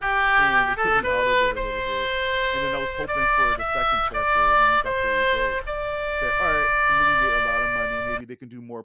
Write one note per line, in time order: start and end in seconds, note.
0.01 0.76 G4
0.76 1.02 A4
1.03 1.54 B4
1.55 3.07 C5
3.07 3.58 D5
3.58 4.09 E5
4.13 4.84 D5
4.84 5.61 C5
5.66 8.21 D5